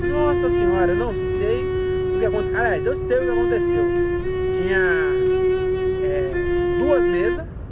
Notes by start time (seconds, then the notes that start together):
0.00 F4
1.09 F#4
3.17 F4
4.23 F#4
6.32 F4